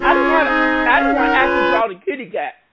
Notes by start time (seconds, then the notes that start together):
0.00 C#4 F4 G#4 C#5
0.43 C4 D#4 D#5
0.89 C#4 F5
1.14 D#4 A#4 F#5
1.35 C#3 F4 B4 G#5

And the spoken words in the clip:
I just want. I just want access to all the kitty cat.